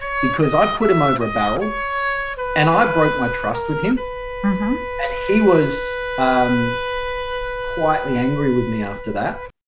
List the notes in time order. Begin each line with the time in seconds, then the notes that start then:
0.00 C#5
0.41 D#5
0.80 E5
1.19 D#5
1.60 C#5
2.36 B4
3.52 A#4
3.96 B4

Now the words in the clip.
because I put him over a barrel, and I broke my trust with him, mm-hmm. and he was um, quietly angry with me after that.